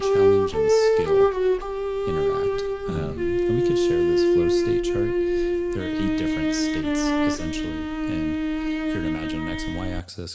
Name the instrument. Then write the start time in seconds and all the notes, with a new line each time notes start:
viola
0.00 G4
0.53 A4
1.05 G4
1.32 F#4
1.60 G4
3.17 F4
5.79 D#4
6.83 D4
7.38 D#4